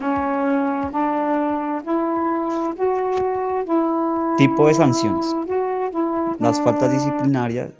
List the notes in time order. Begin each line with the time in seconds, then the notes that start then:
0.00 C#4
0.90 D4
1.83 E4
2.75 F#4
3.64 E4
5.45 F#4
5.90 E4
6.37 D4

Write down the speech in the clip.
Tipo de sanciones. Las faltas disciplinarias